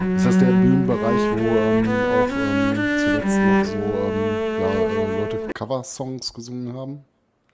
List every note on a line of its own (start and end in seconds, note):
0.00 0.90 F#3
0.92 1.38 G#3
1.38 1.84 A3
1.85 2.29 B3
2.29 2.75 C#4
2.75 3.21 D4
3.23 3.65 G3
3.65 5.48 A3